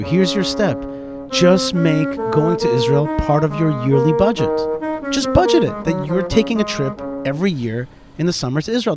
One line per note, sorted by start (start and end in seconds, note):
0.00 1.28 C#3
1.28 1.72 C4
1.73 2.16 C#4
2.16 2.59 A3
2.59 3.02 A#3
3.02 3.45 D#4
3.49 3.90 G#3
3.90 4.33 A#3
4.36 4.79 D#3
4.80 5.01 D#4
5.01 5.21 C#4
5.21 5.43 C4
5.43 5.64 A#3
5.65 5.84 G#3
5.84 6.06 F#3
6.07 6.29 F3
6.29 6.51 C#3
6.54 6.95 G#3
6.95 7.39 C#3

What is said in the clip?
Here's your step." Just make going to Israel part of your yearly budget. Just budget it that you're taking a trip every year in the summer to Israel.